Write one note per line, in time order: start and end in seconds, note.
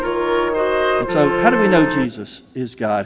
0.00 1.06 D#3
0.00 0.52 F4
0.00 0.51 A#4
0.00 0.55 C#5
0.53 1.06 F#4
0.53 1.04 C5
0.53 1.02 D#5
1.02 2.06 F3
1.02 1.56 F4
1.02 2.06 A4
1.02 2.03 C5
1.57 2.06 D#4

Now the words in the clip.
And so, how do we know Jesus is God?